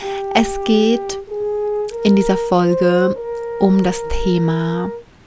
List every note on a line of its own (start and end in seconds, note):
0.00 1.26 G4
1.27 1.90 G#4
1.90 2.53 A#4
2.56 3.15 C5
3.15 5.05 A#4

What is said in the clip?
Es geht in dieser Folge um das Thema